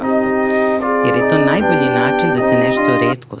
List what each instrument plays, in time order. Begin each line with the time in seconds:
0.00 tuba C4, trombone D#4, horn G4, trumpet D#5
0.80 trombone F4, horn G#4, trumpet D5
1.20 trombone D#4
1.57 tuba B3, trombone D4, horn G4, trumpet G5
2.37 tuba C4, trombone D#4, trumpet D#5
2.76 tuba D4, trombone F4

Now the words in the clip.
ostalo. Jer je to najbolji način da se nešto redko